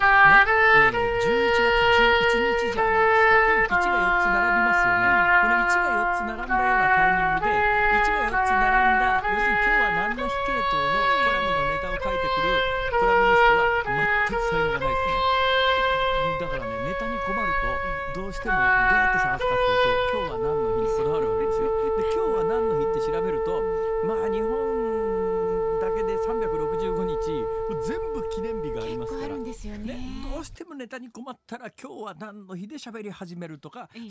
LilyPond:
\new Staff \with { instrumentName = "oboe" } { \time 4/4 \tempo 4 = 65 g'8 a'8 ais'2 a'4 | f'2. fis'4 | gis'4 fis'4 gis'4 cis''4~ | cis''4 c''4 ais'4 gis'8 ais'8 |
c''2 cis''2 | fis'4 b'4 a'2~ | a'1~ | a'1 | }